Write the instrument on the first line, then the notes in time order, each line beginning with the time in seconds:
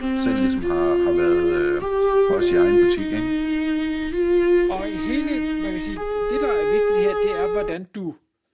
viola
0.00 C4
0.62 F4
1.80 G4
2.37 F4
2.97 D#4
4.12 F4
4.78 D#4
5.96 G#4